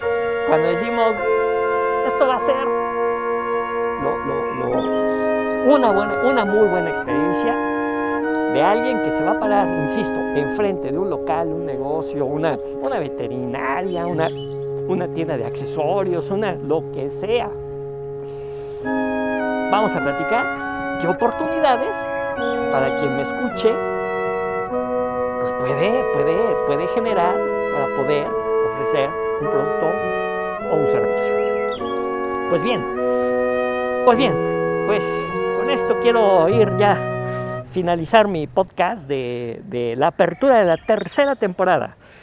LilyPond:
<<
  \new Staff \with { instrumentName = "trumpet" } { \time 4/4 \tempo 4 = 51 f''2 cis''2 | dis''4 f''8 fis''8 gis''4 fis''4 | gis''4 f''2.~ | f''1 |
gis''8 fis''8 f''8 fis''8 gis''4 fis''4 | e''4 dis''2 e''4 | cis''4 dis''4 e''4 cis''4 | dis''4 cis''2 dis''4 | }
  \new Staff \with { instrumentName = "horn" } { \time 4/4 cis''4 c''4 ais'2 | gis'2 ais'2 | gis'1~ | gis'1~ |
gis'2 cis''2 | ais'4 b'2. | a'2 gis'4 fis'4~ | fis'4 gis'4 fis'2 | }
  \new Staff \with { instrumentName = "trombone" } { \time 4/4 ais'4 f'2. | dis'4 cis'8 dis'8 f'4 dis'4~ | dis'4 cis'2.~ | cis'1 |
dis'4 cis'4 e'4 cis'4 | fis'2. e'4~ | e'4 fis'4 b4 cis'4 | b2 ais4 fis4 | }
  \new Staff \with { instrumentName = "tuba" } { \time 4/4 ais4 a4 ais2 | c'4 cis'4 d'4 dis'4 | c'4 cis'2. | cis1 |
c'4 cis'2 ais4 | fis4 b4 a4 gis4 | a4 gis8 fis8 gis4 ais4 | b4 e4 fis4 b,4 | }
>>